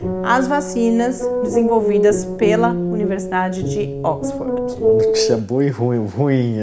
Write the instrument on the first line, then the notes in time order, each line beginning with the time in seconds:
tuba
0.02 F#3
1.19 B3
1.52 A#3
1.78 G#3
2.10 F#3
2.41 F3
3.00 F#3
3.61 C#3
4.21 C#4
4.46 B3
4.80 A3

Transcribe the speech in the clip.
as vacinas desenvolvidas pela Universidade de Oxford. Isso é uma notícia boa e ruim, ruim.